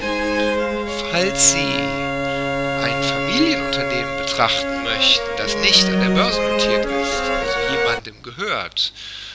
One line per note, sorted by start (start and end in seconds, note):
0.00 1.16 G#3
0.00 0.59 D#4
0.00 0.86 C5
0.00 0.57 G#5
0.58 5.13 G#4
0.58 5.69 F5
0.86 6.28 C#5
1.16 4.57 C#3
4.57 4.85 C#4
4.85 5.11 C4
5.11 5.40 A#3
5.11 6.27 A#4
5.44 5.73 G#3
5.69 6.28 F#3
5.69 6.83 D#5
6.28 6.83 G#3
6.28 7.40 G#4
6.28 6.86 C5
6.83 7.12 C#4
6.83 7.99 C#5
6.83 7.45 F5
7.14 7.43 C4
7.40 7.99 A#3
7.40 7.97 A#4
7.40 7.99 F#5